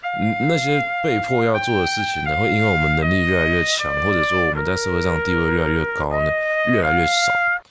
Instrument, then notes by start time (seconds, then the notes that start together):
trumpet
0.02 F5
1.54 G5
2.26 F5
3.01 D#5
3.78 D5
4.55 A#4
6.10 D#5
6.82 F5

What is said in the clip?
那些被迫要做的事情呢，会因为我们能力越来越强，或者说我们在社会上地位越来越高呢，越来越少。